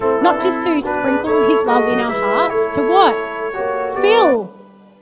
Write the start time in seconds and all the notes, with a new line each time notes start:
0.00 A3 C4 E4 A4
0.20 B3 D4
0.39 C4 E4
0.81 B3 D4 F#4 B4
1.05 G#4
1.25 A3 E4 A4 C#5
1.65 G#3 F#4 D#5
1.89 F#3
2.07 G#3 E4 B4 E5
2.49 A3 A4 C#5
3.53 A#3 F#4 C#5
3.94 B3 B4 D5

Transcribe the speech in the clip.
not just to sprinkle His love in our hearts, to what? Fill.